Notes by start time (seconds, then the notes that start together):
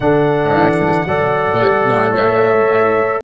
0.00 D3 D4 A4 F#5
0.53 E3
1.04 F#3 A4 D5
1.60 G3
2.11 A3 C#5 E5